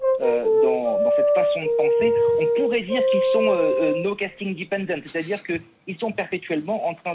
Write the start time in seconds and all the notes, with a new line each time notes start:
0.00 C5
0.21 A#4
0.42 A4
0.83 D5
1.62 A#4
2.88 C5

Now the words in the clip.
euh, dans, dans cette façon de penser. On pourrait dire qu'ils sont euh, no casting dependent, c'est-à-dire qu'ils sont perpétuellement en train